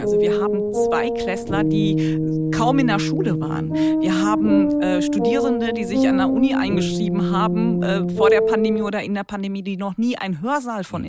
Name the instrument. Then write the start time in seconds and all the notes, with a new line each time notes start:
tuba
0.00 G#3
0.73 A#3
1.48 D#3
3.70 D#4
4.47 D4
5.18 A#3
5.92 C4
6.70 F3
8.15 A3